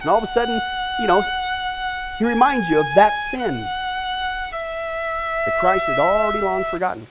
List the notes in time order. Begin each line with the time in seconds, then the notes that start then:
0.00 F#5
2.23 G#5
3.39 F#5
4.52 E5